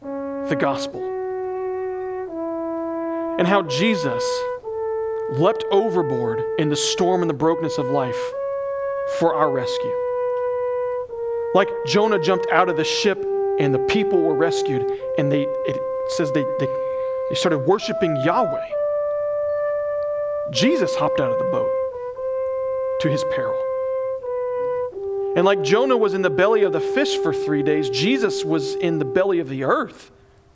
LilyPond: \new Staff \with { instrumentName = "horn" } { \time 4/4 \tempo 4 = 65 cis'4 fis'4. e'4. | b'4 a'2. | b'4 cis''4 b'2 | ais'2~ ais'16 g'4.~ g'16~ |
g'16 c''2. e''8.~ | e''16 d''2 c''4. b'16 | c''2~ c''16 b'8. g'4~ | g'1 | }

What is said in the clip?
the gospel and how Jesus leapt overboard in the storm and the brokenness of life for our rescue. Like Jonah jumped out of the ship and the people were rescued, and they, it says they, they, they started worshiping Yahweh. Jesus hopped out of the boat to his peril. And like Jonah was in the belly of the fish for three days, Jesus was in the belly of the earth